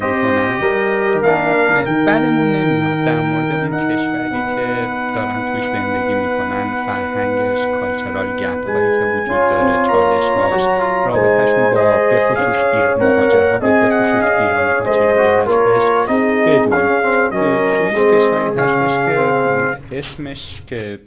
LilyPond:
<<
  \new Staff \with { instrumentName = "trumpet" } { \time 4/4 \tempo 4 = 97 dis''2 f''4 g''4~ | g''2 fis''2~ | fis''1~ | fis''2 gis''2 |
ais''2 gis''4 dis''4 | f''4 fis''4 gis''8 fis''8 f''4 | dis''4 cis''4 dis''4 f''4 | dis''2 f''2 | }
  \new Staff \with { instrumentName = "horn" } { \time 4/4 c''4 ais'2.~ | ais'2. b'4~ | b'1~ | b'2. cis''4~ |
cis''2 c''2 | cis''2 dis''4. cis''8 | c''4 ais'4 gis'2 | ais'4 gis'2. | }
  \new Staff \with { instrumentName = "trombone" } { \time 4/4 g'2 d'4 dis'4~ | dis'1~ | dis'1~ | dis'2. f'4~ |
f'4 fis'8 f'8 dis'4 gis'4~ | gis'4 ais'4 gis'2~ | gis'8 fis'8 f'4 dis'4 cis'8 c'8 | cis'4 c'4 cis'4 c'4 | }
  \new Staff \with { instrumentName = "tuba" } { \time 4/4 c'4 g4 ais4 dis4~ | dis2 dis'4 b4~ | b1~ | b2 gis4 cis'8 c'8 |
ais8. cis'16 fis4 gis2 | cis'4 c'8 ais8 c'4 cis'4 | gis4 ais4 c'4 cis'4 | fis4 gis4 cis2 | }
>>